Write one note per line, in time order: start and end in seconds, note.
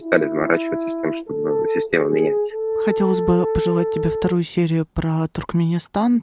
0.00 1.25 E4
1.26 1.89 A4
1.91 2.49 G#4
2.49 4.37 A4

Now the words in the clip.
стали заморачиваться с тем, чтобы систему менять. Хотелось бы пожелать тебе вторую серию про Туркменистан.